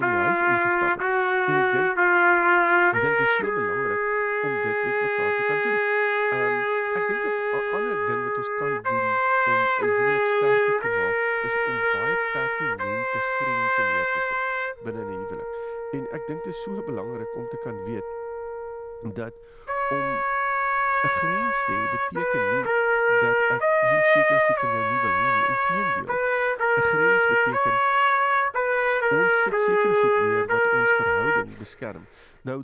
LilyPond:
\new Staff \with { instrumentName = "trumpet" } { \time 4/4 \tempo 4 = 61 f'4 fis'4 f'4 ais'8 gis'8~ | gis'1~ | gis'4 c''4 gis'4 ais'4~ | ais'4 c''2 ais'4~ |
ais'1 | cis''2~ cis''8 b'8 ais'4 | dis''4 cis''4. b'8 ais'4 | cis''4 b'8 ais'8 gis'4 ais'4 | }